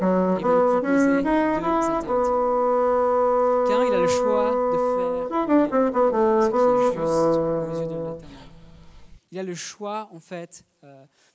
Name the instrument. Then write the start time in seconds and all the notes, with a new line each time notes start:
bassoon
0.00 F#3
0.41 B3
0.82 C#4
1.24 D#4
1.61 E4
2.06 B3
5.29 E4
5.47 D4
5.71 C4
5.93 B3
6.11 A3
6.50 B3
6.95 E3